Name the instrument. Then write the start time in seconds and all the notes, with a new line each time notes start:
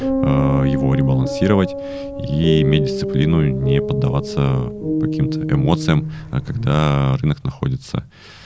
tuba
0.00 C4
1.22 C#4
2.42 G3
3.61 G#3
4.81 D#3